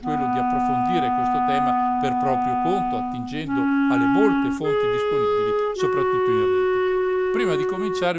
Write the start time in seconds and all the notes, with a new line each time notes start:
0.00 B3
3.44 C#4
4.60 G#4
5.75 F#4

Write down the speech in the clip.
quello di approfondire questo tema per proprio conto, attingendo alle molte fonti disponibili, soprattutto in rete. Prima di cominciare